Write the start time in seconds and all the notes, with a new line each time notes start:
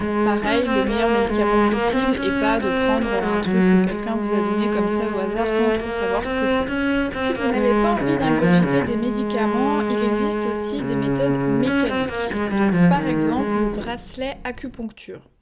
0.00 G#3
0.44 C#4
0.65 C4
0.87 A#3
1.29 G#3
1.72 A#3
1.92 C4
2.16 C#4
2.60 C4
3.02 A#3
3.22 G#3
3.45 F#3
3.90 G#3
5.36 A3
5.80 A#3
6.24 C4
6.67 C#4
7.14 C4
7.35 A#3
7.53 G#3
8.00 C#3
8.21 D#3
8.42 F3
8.63 C#3
8.85 G#3
10.80 C#3
11.67 C#4
11.88 C4
12.09 A#3
12.32 G#3
12.51 G3
12.72 F3
12.95 D#3
13.36 G#3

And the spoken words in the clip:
pareil le meilleur médicament possible et pas de prendre un truc que quelqu'un vous a donné comme ça au hasard sans trop savoir ce que c'est. Si vous n'avez pas envie d'ingurgiter des médicaments, il existe aussi des méthodes mécaniques. Donc par exemple le bracelet acupuncture.